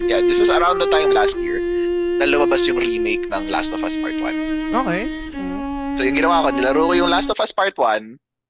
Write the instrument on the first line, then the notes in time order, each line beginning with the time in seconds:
viola
0.00 F4
0.65 G4
1.33 F4
3.30 D#4
5.33 C#4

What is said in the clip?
Yeah, this was around the time last year na lumabas yung remake ng Last of Us Part 1. Okay. Mm. So yung ginawa ko, nilaro ko yung Last of Us Part 1,